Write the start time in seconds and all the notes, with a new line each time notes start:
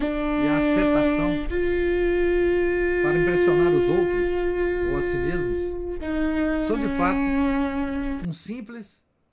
0.00 D4
1.50 F4
6.00 D#4
6.73 C#4